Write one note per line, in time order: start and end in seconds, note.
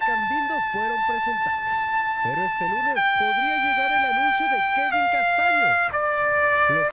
0.00 2.95 A5
2.95 4.91 G5
4.91 5.90 F5
5.92 6.90 D5